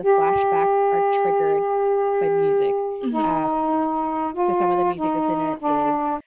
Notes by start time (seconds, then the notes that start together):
0.00 G4
3.09 D#4
4.33 F4
4.95 D#4
5.59 D4